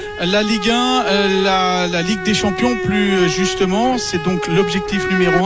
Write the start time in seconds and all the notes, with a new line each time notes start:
0.00 G#4
1.94 F#4
3.93 G#4
4.91 F#4